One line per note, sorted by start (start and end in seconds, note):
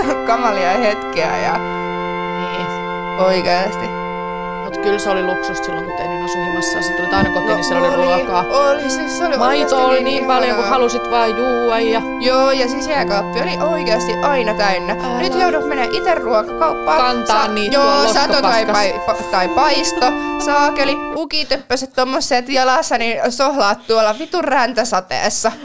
0.00 1.16 C4
0.00 1.17 G4
0.00 7.03 C5
0.00 1.15 E5
1.15 4.68 F3
1.15 4.70 A4
1.15 4.68 F5
4.68 5.86 E4
4.68 5.87 G4
4.68 5.88 G5
5.87 8.82 F4
5.87 6.47 F4
5.87 8.23 A5
6.49 7.06 E4
7.03 7.64 D4
7.03 8.79 D5
7.64 8.23 C4
8.23 8.81 A#3
8.23 9.41 G5
8.81 9.40 C4
8.81 9.38 E4
8.81 10.57 C5
9.38 10.59 A3
9.38 11.74 F4
9.38 10.01 F5
10.01 12.95 G5
10.57 11.73 A#3
10.57 11.75 D5
11.73 12.90 C4
11.73 12.94 E4
11.73 16.45 C5
12.94 15.30 F3
12.94 17.64 F4
12.94 15.31 A5
15.30 16.47 A3
15.30 16.47 F5
16.45 17.64 A#3
16.45 17.63 D5
16.45 18.80 G5
17.66 18.82 C4
17.66 18.84 E4
17.66 20.00 C5
18.80 19.41 F4
18.80 21.16 F4
18.80 21.16 A5
19.43 20.01 E4
20.00 21.16 D4
20.00 21.16 D5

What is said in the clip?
kamalia hetkiä ja Niin. oikeasti. Mutta kyllä se oli luksus silloin, kun teinin asui himassa ja sä tulit aina kotiin, niin siellä oli, ruokaa. Oli, siis se oli Maito oli niin paljon, kun halusit vaan juua ja Joo, ja siis jääkaappi oli oikeasti aina täynnä. Älä. Nyt joudut menemään itse ruokakauppaan. Kantaa niitä Joo, sato tai, pai, pa, tai paisto, saakeli, ukitöppöset tommoset jalassa, niin sohlaat tuolla vitun räntäsateessa.